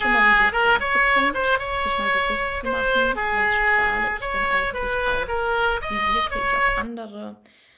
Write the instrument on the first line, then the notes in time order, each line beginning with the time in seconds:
oboe
0.00 G#4
0.52 A#4
0.80 C#5
1.34 C5
1.58 C#5
2.64 C5
3.15 G#4
4.21 C#5
4.73 B4
5.28 A#4
5.81 D#5
6.30 C#5